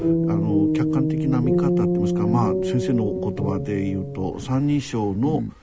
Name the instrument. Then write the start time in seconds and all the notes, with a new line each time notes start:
tuba
0.00 E3
0.45 D#3
1.45 F3
2.41 F#3
3.37 C#3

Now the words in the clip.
あの客観的な見方って言いますか、まあ先生のお言葉で言うと三人称の